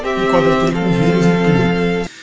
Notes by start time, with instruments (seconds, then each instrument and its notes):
0.00 viola C4, cello C4, violin G4 E5
0.70 cello F3, violin A4 F5